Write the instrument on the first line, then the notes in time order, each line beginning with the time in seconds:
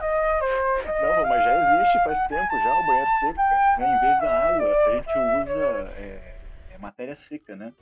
flute
0.00 D#5
0.40 C5
0.84 D#5
1.24 F5
2.07 F#5
2.31 G#5
2.49 A5
3.36 G5
3.78 F#5
4.20 E5
4.58 D5
5.06 E5
5.45 C#5